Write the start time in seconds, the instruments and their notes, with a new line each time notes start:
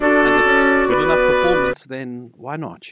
0.00 bassoon D4, clarinet F#4, oboe A4, flute D5
0.44 bassoon C#4
0.87 bassoon B3, oboe B4